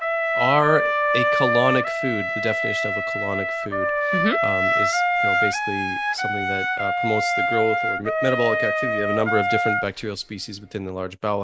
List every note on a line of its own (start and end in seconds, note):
0.00 0.61 E5
0.61 1.84 D5
1.84 3.69 E5
3.71 4.31 D5
4.31 4.92 E5
4.92 5.53 F5
5.53 6.15 G#5
6.17 6.78 F#5
6.78 8.02 F5
8.04 9.25 D#5
9.25 9.87 F5